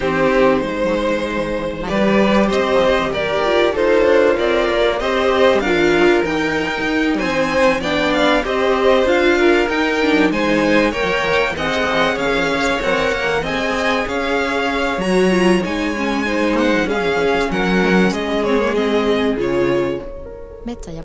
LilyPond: <<
  \new Staff \with { instrumentName = "violin" } { \time 4/4 \tempo 4 = 96 c''2. d''4 | dis''4 d''4 c''4 d''4 | dis''4 f''4 g''4. gis''8~ | gis''8 g''8 f''8 dis''4 f''4 g''8~ |
g''8 gis''4 g''4 fis''4 f''8~ | f''8 fis''4 gis''4 f''4. | ais''4 gis''4. fis''8 f''4 | fis''4 dis''8 cis''8 dis''4 cis''4 | }
  \new Staff \with { instrumentName = "violin" } { \time 4/4 g'4 c''2 b'4 | c''4 ais'4 f'2 | c''4 ais'2~ ais'8 c''8~ | c''8 d''4 c''4. ais'4~ |
ais'8 c''4 cis''4 dis''4 cis''8~ | cis''4. dis''4 cis''4.~ | cis''2 c''4 gis'4 | ais'4 gis'2. | }
  \new Staff \with { instrumentName = "viola" } { \time 4/4 dis'2. g'4~ | g'4. f'8 a'4 ais'4 | g'4 f'4 dis'2~ | dis'8 d'4 g'4 f'4 dis'8 |
d'8 dis'4 ais'4 gis'4.~ | gis'8 ais'4 gis'2~ gis'8 | fis'8 f'8 dis'8 cis'8 dis'4 cis'4~ | cis'4. c'16 ais16 c'4 f'4 | }
  \new Staff \with { instrumentName = "cello" } { \time 4/4 c'4 gis2 g4 | c'4 g'4 dis'8 d'8 c'8 ais8 | c'4 d'4 dis'4. c'8~ | c'8 b4 c'4 d'4 dis'8~ |
dis'8 gis4 ais4 c'4 cis'8~ | cis'8 c'8 ais8 c'4 cis'4. | fis4 gis2 cis'4 | fis4 gis2 cis4 | }
>>